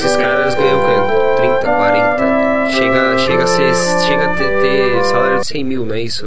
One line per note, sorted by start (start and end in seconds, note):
0.00 0.56 B3
0.00 0.55 G4
0.00 0.56 D5
0.00 1.64 G5
0.55 1.07 G3
0.55 1.06 F4
0.55 1.10 B4
1.06 1.61 A3
1.06 1.61 E4
1.06 1.64 C5
1.62 2.16 B3
1.62 2.16 D4
1.62 2.73 D5
1.62 2.18 F5
2.16 3.25 C4
2.16 2.71 E4
2.16 3.26 E5
2.72 3.27 G4
2.72 4.37 C5
3.26 4.37 F3
3.26 3.83 A4
3.26 5.43 D5
3.84 4.37 D4
4.37 5.43 G3
4.37 4.91 G4
4.37 5.43 B4
4.93 5.43 F4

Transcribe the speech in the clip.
esses caras ganham quanto? 30, 40. Chega, chega a ser. Chega a ter, ter salário de 100 mil, não é isso?